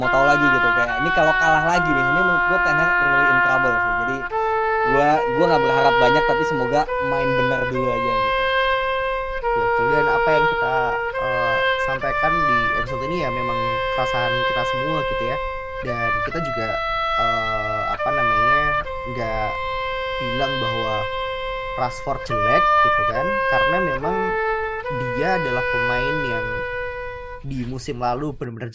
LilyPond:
\new Staff \with { instrumentName = "oboe" } { \time 4/4 \tempo 4 = 70 f'4 fis'4 f'2~ | f'4 a'4 ais'2 | b'4 c''2 ais'4~ | ais'4 c''4 d''4 c''4~ |
c''2~ c''8 d''8 e''4~ | e''4 d''4 c''2~ | c''2 d''4 c''4 | a'4 b'2. | }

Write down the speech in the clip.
mau tahu lagi gitu. Kayak ini kalau kalah lagi nih, ini menurut gue Ten Hag really in trouble sih. Jadi gue gua nggak berharap banyak tapi semoga main benar dulu aja gitu. Ya betul. Dan apa yang kita eh, sampaikan di episode ini ya memang keresahan kita semua gitu ya. Dan kita juga eh, apa namanya nggak bilang bahwa Rashford jelek gitu kan. Karena memang dia adalah pemain yang di musim lalu benar-benar